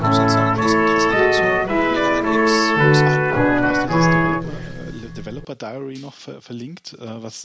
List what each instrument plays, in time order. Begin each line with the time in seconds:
0.00 double bass A2, saxophone C#4, oboe E4, trumpet A4
0.54 double bass A3, saxophone E4, oboe A4, trumpet C#5
1.11 double bass G#3, saxophone F#4, trumpet D#5
1.40 double bass F#3
1.66 double bass G#3, saxophone E4, oboe B4, trumpet E5
1.95 trumpet D5
2.22 double bass A3, oboe A4, trumpet C#5
2.76 double bass D3, saxophone F#4, trumpet B4
3.34 double bass B2, saxophone D4, oboe G#4
3.61 oboe F#4
3.87 double bass E3, saxophone E4, oboe G#4, trumpet C#5